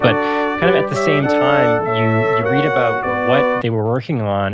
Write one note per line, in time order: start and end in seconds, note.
0.00 0.58 D4
0.00 0.60 F#4
0.00 0.59 A4
0.00 0.91 D5
0.60 1.20 G3
0.60 1.24 G4
0.60 0.90 B4
0.90 1.21 C#5
0.90 1.21 E5
1.21 1.79 D4
1.21 2.44 A4
1.21 1.85 D5
1.21 1.82 F#5
1.79 2.39 A3
1.79 2.45 E5
1.85 3.03 C#5
2.40 3.01 A#3
2.40 3.62 F#4
2.40 3.02 F#5
3.02 3.62 B3
3.02 3.62 B4
3.02 3.62 D5